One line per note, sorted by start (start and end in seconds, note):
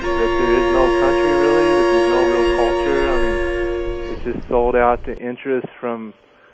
0.00 4.15 A#3
0.00 4.14 F4
0.00 4.17 C#5
0.00 4.15 A#5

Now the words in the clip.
That there is no country really, that there's no real culture. I mean, it's just sold out to interests from